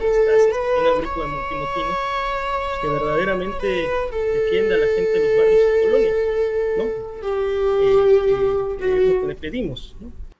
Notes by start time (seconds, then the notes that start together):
0.00 A4
0.51 B4
1.04 C#5
3.59 B4
4.11 A4
7.21 G4
8.79 F#4